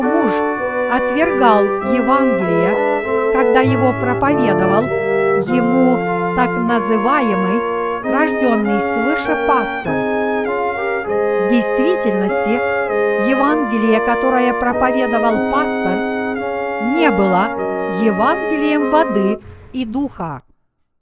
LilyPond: <<
  \new Staff \with { instrumentName = "trumpet" } { \time 4/4 \tempo 4 = 99 d''2. e''4~ | e''2. d''4 | e''4 f''2 cis''4~ | cis''4~ cis''16 dis''4 f''4 g''8.~ |
g''16 gis''4 f''4 dis''4.~ dis''16~ | dis''16 f''4 dis''4 d''4.~ d''16~ | d''16 dis''4 fis''4.~ fis''16 f''4~ | f''4 dis''2. | }
  \new Staff \with { instrumentName = "horn" } { \time 4/4 a'4 b'2 c''4 | b'4 a'4. g'8 f'4 | g'4 a'2 ais'4~ | ais'4~ ais'16 gis'2 ais'8.~ |
ais'16 gis'4. ais'8 c''4.~ c''16~ | c''16 cis''4 c''4 ais'4.~ ais'16~ | ais'16 gis'2.~ gis'8. | ais'2 gis'4. fis'8 | }
  \new Staff \with { instrumentName = "trombone" } { \time 4/4 fis'2 g'2 | e'8 d'8 c'8 b8 cis'4 a4 | ais4 c'4 f'2~ | f'4~ f'16 dis'4 cis'4.~ cis'16~ |
cis'16 dis'4 f'8 g'8 gis'4.~ gis'16~ | gis'2~ gis'16 f'4.~ f'16~ | f'16 dis'2~ dis'8. cis'4~ | cis'2. c'4 | }
  \new Staff \with { instrumentName = "tuba" } { \time 4/4 d'4 b4 g4 c'4 | gis4 a4 a,4 d4 | g4 f2 ais4~ | ais4~ ais16 c'4 cis'4 ais8.~ |
ais16 c'4 cis'4 gis4.~ gis16~ | gis16 cis'4 gis4 ais4.~ ais16~ | ais16 b4 c'4.~ c'16 cis'4 | ais4 fis4 gis2 | }
>>